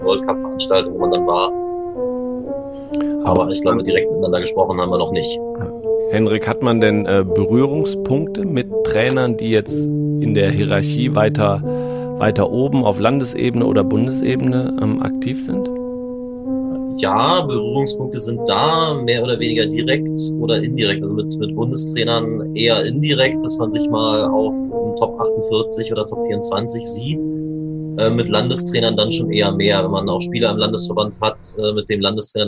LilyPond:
\new Staff \with { instrumentName = "tuba" } { \time 4/4 \tempo 4 = 62 c'4 f'4 b8 cis'8 d'4 | a4 ais4 a4 ais8 a8 | g4 a4 d2 | b2 c'2 |
b4 c'4 gis4 ais4 | dis1 | dis'8 d'8 c'8 ais8 a4 ais4 | dis4 f4 e4 f4 | }